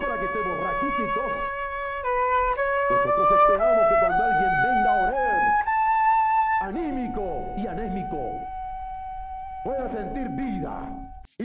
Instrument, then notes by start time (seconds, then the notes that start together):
flute
0.00 C#5
2.03 B4
2.56 C#5
3.06 D5
3.58 E5
4.09 F#5
5.11 G#5
5.65 A5
6.66 F#5